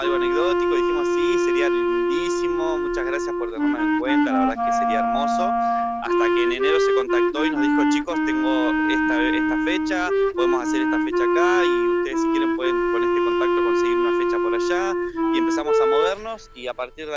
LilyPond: \new Staff \with { instrumentName = "clarinet" } { \time 4/4 \tempo 4 = 119 f'1~ | f'2. d'8 dis'8 | d'8 c'8 ais2. | f'4 g'4 f'8 dis'8 d'4 |
dis'1 | g'8 f'8 dis'4 f'2 | e'4 f'2.~ | f'2 e'4 a'4 | }